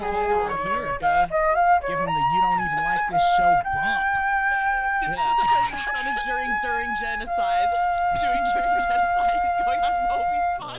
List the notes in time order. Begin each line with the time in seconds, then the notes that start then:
0.01 G#4
0.48 C#5
1.01 F5
1.30 D#5
1.54 F5
1.81 C#5
2.06 A#5
2.58 G#5
3.11 F5
3.63 G5
5.16 A#5
5.70 G#5
7.26 F5